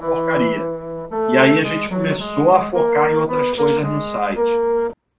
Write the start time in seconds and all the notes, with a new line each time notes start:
0.00 E3
1.10 A3
1.62 G#3
1.90 F#3
2.18 G#3
2.73 A#3
3.27 B3
3.57 A#3
3.81 G#3
4.35 A#3